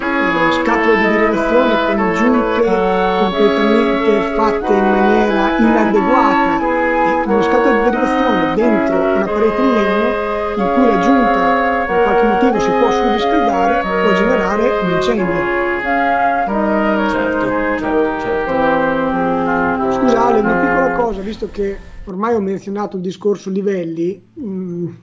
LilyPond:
<<
  \new Staff \with { instrumentName = "flute" } { \time 4/4 \tempo 4 = 91 cis''4. dis''8 e''4 cis''4 | fis''4 e''2 fis''4 | gis''4 a''4 gis''4 fis''4~ | fis''4 e''4 dis''2 |
f''2 fis''4 gis''8 fis''8 | f''4 dis''2 cis''4 | f''4 dis''8. cis''16 c''4 ais'4 | c''4 gis'4 g'4 gis'4 | }
  \new Staff \with { instrumentName = "oboe" } { \time 4/4 gis'4 a'4 b'4 a'8 b'8 | cis''2. b'4~ | b'4 cis''4 gis'4 cis''4 | dis''4 gis'8 ais'8 c''2 |
cis''2. dis''4~ | dis''8 cis''4. c''4 gis'4~ | gis'4 ais'4. gis'8 g'4~ | g'4. f'8 e'4 f'4 | }
  \new Staff \with { instrumentName = "clarinet" } { \time 4/4 e'1 | a'4 gis'4 a'8 gis'8 fis'4 | e'1 | dis'4 e'8 fis'8 gis'2~ |
gis'2 ais'4 gis'4~ | gis'8 ais'16 b'16 ais'4 gis'8 fis'8 f'4 | cis'4 dis'2. | c'1 | }
  \new Staff \with { instrumentName = "bassoon" } { \time 4/4 cis'8 b8 a4 gis4 a4 | fis4 cis'2 dis'4 | e'8 dis'8 cis'4 b4 ais4 | c'4 cis'4 gis2 |
cis'4 c'4 ais4 c'4 | cis'4 fis4 gis4 cis4 | cis'4 g4 gis4 dis4 | e4 f4 c4 f4 | }
>>